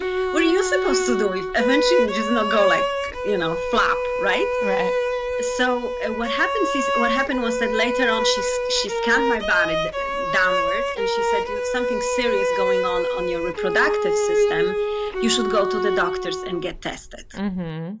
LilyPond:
\new Staff \with { instrumentName = "violin" } { \time 4/4 \tempo 4 = 115 fis'2. b'4 | cis''2 b'2~ | b'1 | cis''2 b'2~ |
b'4 ais'4 dis''4 cis''4~ | cis''4 ais'4 b'2~ | b'2 gis'2~ | gis'4 fis'2. | }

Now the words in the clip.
What are you supposed to do if eventually you just not go like, you know, flap, right? Right so uh, what happens is what happened was that later on she she scanned my body downward and she said you have something serious going on on your reproductive system. You should go to the doctors and get tested. Mm-hmm.